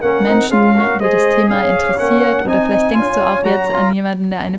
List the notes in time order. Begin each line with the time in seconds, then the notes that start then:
0.00 A#3 C#4 A#4 F#5
0.26 C4 D#4
0.48 C#4 F4 G#4 F5
0.77 F#4 A#4
0.99 G#3 G#4 C5 D#5
1.49 C#4 C#5 F5
1.96 A#3 C#4 F#5
2.45 C4 D#4 D#5 G#5
2.93 C#4 F4 C#5
3.42 F#3 F#4 A#5
3.72 F4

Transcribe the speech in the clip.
Menschen, die das Thema interessiert oder vielleicht denkst du auch jetzt an jemanden, der eine